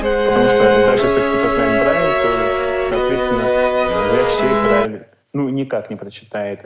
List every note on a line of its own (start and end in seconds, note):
0.00 0.97 G#3
0.00 1.94 G#4
0.00 0.99 C5
0.00 0.97 F#5
0.97 1.96 C#4
0.97 2.92 C#5
0.97 2.91 E5
1.96 2.93 A#3
1.96 3.90 F#4
2.93 3.90 B3
2.93 4.85 B4
2.93 4.37 D#5
3.90 4.37 A#3
3.90 4.85 G#4
4.37 4.85 G#3
4.37 4.85 E5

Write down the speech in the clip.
Потому что даже если кто-то знает Брайль, то, соответственно, зрячий человек Брайль ну, никак не прочитает.